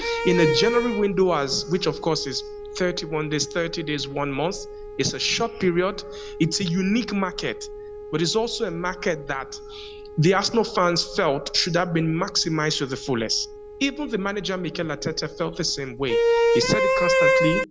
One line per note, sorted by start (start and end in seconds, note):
0.00 1.05 A#4
1.05 16.05 G#4
16.08 16.61 A#4
16.61 17.64 C5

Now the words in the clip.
in a January window, as which of course is 31 days, 30 days, one month. It's a short period. It's a unique market, but it's also a market that the Arsenal fans felt should have been maximized to the fullest. Even the manager Mikel Arteta felt the same way. He said it constantly.